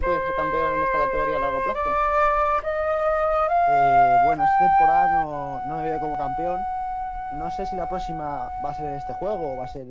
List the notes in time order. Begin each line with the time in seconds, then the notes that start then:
0.01 C5
1.74 D5
2.62 D#5
3.48 F5
4.37 G5
5.24 F#5